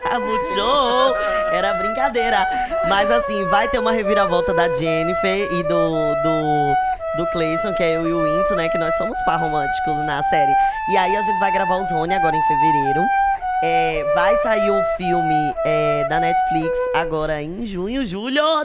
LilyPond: \new Staff \with { instrumentName = "flute" } { \time 4/4 \tempo 4 = 112 b'4. cis''8 dis''4 e''4 | fis''4 e''8 d''8 cis''4 b'8 d''8 | b'4 e''4 cis''8 d''8 e''4 | fis''4 e''2 d''4 |
e''4 fis''2 g''4 | a''2 fis''8 g''8 a''4 | g''4 fis''4 d''4 e''4 | fis''4 e''4 fis''4 b'4 | }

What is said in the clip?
Multishow! Era brincadeira. Mas, assim, vai ter uma reviravolta da Jennifer e do... do do Clayson, que é eu e o Whindersson, né? Que nós somos par românticos na série. E aí a gente vai gravar os Rony agora em fevereiro. É, vai sair o filme é, da Netflix agora em junho, julho.